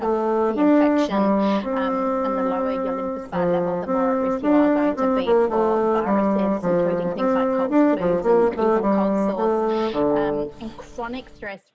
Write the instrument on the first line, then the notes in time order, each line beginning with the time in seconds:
bassoon
0.00 A3
0.55 D4
1.09 G3
1.62 C4
3.32 F3
3.85 C4
4.42 D4
4.95 C4
5.25 A#3
5.48 A3
6.05 G3
6.61 F3
7.17 C4
7.69 D4
7.99 F3
8.22 A#3
8.56 A3
8.81 G3
9.36 A3
9.92 D3